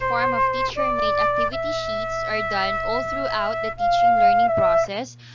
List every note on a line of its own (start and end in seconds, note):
0.00 0.71 C5
0.75 1.50 D5
1.51 3.76 E5
3.77 4.48 F5
4.48 4.85 E5